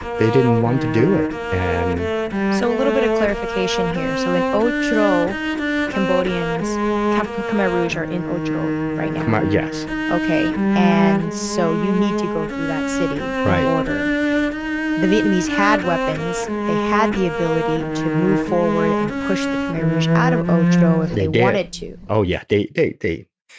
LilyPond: \new Staff \with { instrumentName = "cello" } { \time 4/4 \tempo 4 = 91 ais4 dis4 ais4 a8 g8 | a4 ais4 c'4 d'4 | dis'8 d'8 c'8 ais8 gis4 ais4 | dis2. dis'4 |
g4 gis2 cis'4 | c'4 d'4 dis'4. d'8 | c'8 ais8 gis4 ais4 dis4 | gis4 cis'4 e4 f4 | }